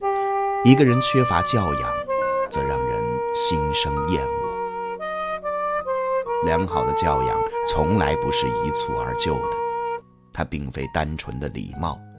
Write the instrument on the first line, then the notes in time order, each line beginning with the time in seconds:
saxophone
0.00 G4
0.85 D5
2.06 C5
2.51 A#4
4.98 D#5
5.41 D5
5.84 C5
6.23 A#4
6.69 A4
7.50 A#4